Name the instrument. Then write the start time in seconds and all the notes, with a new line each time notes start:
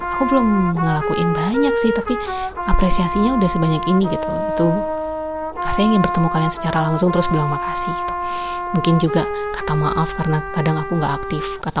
trombone
0.00 F4
0.77 F#4
1.00 G#4
1.53 A#4
2.05 G#4
2.26 F#4
2.56 F4
4.03 D#4
5.56 F4
6.55 E4
7.07 F4
9.06 G#4
9.58 G4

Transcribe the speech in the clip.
Aku belum ngelakuin banyak sih tapi apresiasinya udah sebanyak ini gitu. Itu rasanya ingin bertemu kalian secara langsung terus bilang makasih gitu mungkin juga kata maaf karena kadang aku nggak aktif kata